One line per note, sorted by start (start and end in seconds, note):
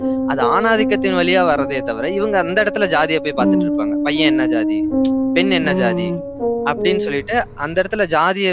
0.00 0.38 C4
0.39 0.76 A#3
0.76 1.51 C4
1.56 3.41 C#4
3.41 4.15 D4
4.15 4.90 D#4
4.90 5.65 C4
5.65 6.39 C#4
6.39 6.76 A#3
6.76 7.14 G#3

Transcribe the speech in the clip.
அது ஆணாதிக்கத்தின் வழியா வர்றதே தவிர இவங்க அந்த இடத்துல ஜாதியை போய் பார்த்துட்டு இருப்பாங்க பையன் என்ன ஜாதி? பெண் என்ன ஜாதி? அப்படின்னு சொல்லிட்டு அந்த இடத்துல ஜாதியை